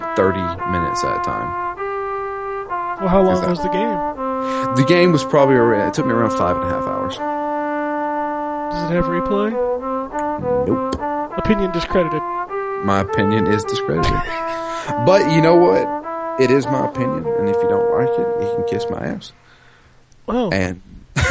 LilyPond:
\new Staff \with { instrumentName = "trombone" } { \time 4/4 \tempo 4 = 101 e'4 f'2 g'4~ | g'8 f'8 e'4 d'4 c'4~ | c'4 d'4 c'2 | d'2. c'4 |
b8 c'8 d'8 b8 c'8 d'8 e'4 | f'4 g'4 a'4 g'8 f'8 | e'4 d'2 e'4 | d'8 c'8 ais2. | }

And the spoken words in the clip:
30 minutes at a time. Well, how long that- was the game? The game was probably around, it took me around five and a half hours. Does it have replay? Nope. Opinion discredited. my opinion is discredited. but you know what? It is my opinion, and if you don't like it, you can kiss my ass. Oh, And